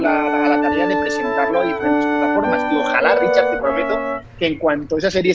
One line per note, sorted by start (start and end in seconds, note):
0.00 1.19 D4
0.00 1.22 D4
0.00 2.43 A4
0.00 0.61 F#5
0.61 1.52 A5
1.19 1.79 C#4
1.19 1.82 E4
1.52 1.79 G5
1.79 2.42 D4
1.79 2.99 D4
1.79 2.39 F#5
2.42 2.98 B3
2.42 2.73 B4
2.42 3.02 G5
2.73 3.02 C#5
2.98 4.18 A#3
2.98 3.59 B3
2.98 3.62 D5
2.98 3.64 F#5
3.61 4.21 C#4
3.61 4.22 C#5
3.61 4.24 E5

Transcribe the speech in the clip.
la tarea de presentarlo a diferentes plataformas. Y ojalá, Richard, te prometo que en cuanto esa serie